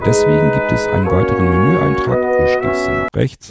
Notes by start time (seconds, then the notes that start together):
0.00 G#3 D#4 G#4 B4
1.02 A#3 F#4 C#5
1.09 C#4
2.09 B3 D#5
2.60 C#4 E5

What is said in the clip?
Deswegen gibt es einen weiteren Menüeintrag, Wischgeste nach rechts.